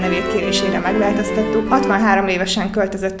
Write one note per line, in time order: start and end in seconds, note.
0.00 0.22 G3
0.00 0.40 C4
0.00 0.21 E4
0.00 0.40 E5
0.21 0.41 A3
0.21 0.41 F#4
0.40 0.81 G3
0.40 0.82 B3
0.40 0.61 G4
0.40 0.81 D5
0.62 0.83 F4
0.81 1.02 A3
0.81 1.22 C4
0.81 1.25 E4
0.81 1.65 C5
1.05 1.24 G3
1.22 1.45 F#3
1.22 2.04 D4
1.22 1.67 A4
1.45 1.66 D3
1.65 2.09 G3
1.65 2.10 G4
1.65 2.06 B4